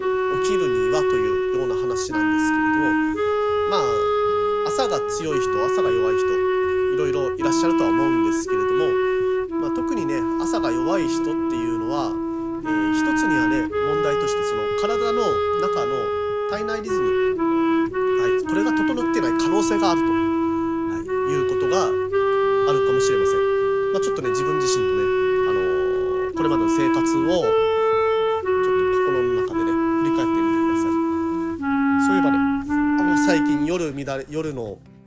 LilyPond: \new Staff \with { instrumentName = "clarinet" } { \time 4/4 \tempo 4 = 57 fis'2 dis'4 gis'4~ | gis'4 fis'2 e'4 | fis'4 e'2. | dis'4 gis'2. |
fis'8 e'8 fis'8 dis'8 e'2 | fis'4 g'2 fis'4~ | fis'4 e'4 a'4 fis'4 | e'2 cis'4 d'4 | }